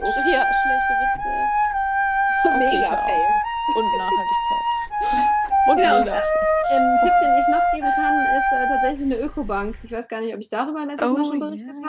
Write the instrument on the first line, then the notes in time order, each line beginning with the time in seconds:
flute
0.00 G5
1.17 G#5
1.72 G5
2.88 G#5
3.43 A#5
4.90 G#5
5.50 G5
5.76 F5
6.08 D#5
6.63 F5
7.81 G5